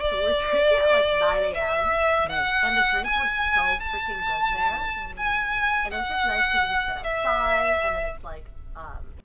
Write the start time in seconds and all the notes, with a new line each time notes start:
0.00 D5
1.54 E5
2.29 F#5
3.04 G#5
3.79 A5
5.16 G#5
5.90 F#5
7.03 E5